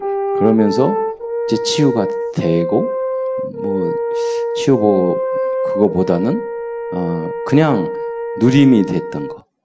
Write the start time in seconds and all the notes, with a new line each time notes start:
0.00 G4
0.56 A4
1.19 A#4
2.38 C5
3.53 A#4
4.70 C5
5.87 A#4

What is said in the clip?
그러면서 이제 치유가 되고 뭐 치유 그거보다는 어 그냥 누림이 됐던 거.